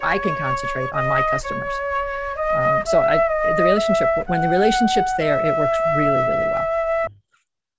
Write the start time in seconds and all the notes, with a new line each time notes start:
0.00 C#5
0.92 D#5
1.43 C#5
2.36 D#5
2.85 E5
3.28 D#5
3.75 E5
4.26 F#5
5.20 E5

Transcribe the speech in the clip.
I can concentrate on my customers. Um, so I, the relationship, when the relationship's there, it works really, really well.